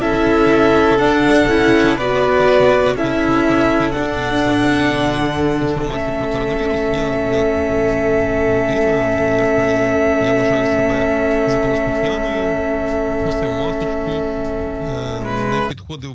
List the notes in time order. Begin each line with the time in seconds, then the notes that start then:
0.00 C#4 E4 A4 E5
0.98 D4 F#5
1.47 C#4 E4
1.96 B3 F#4 B4 D5
2.94 C#4 E4 A4 E5
3.91 D4 F#5
4.90 D3
5.90 A3 C#4 E5
15.20 G#3 B4